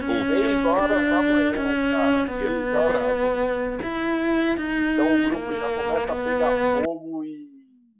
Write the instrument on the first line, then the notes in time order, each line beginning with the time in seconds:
cello
0.00 C#4
0.78 D4
1.56 C#4
2.27 B3
3.82 E4
4.57 D#4
5.32 A#3
6.08 B3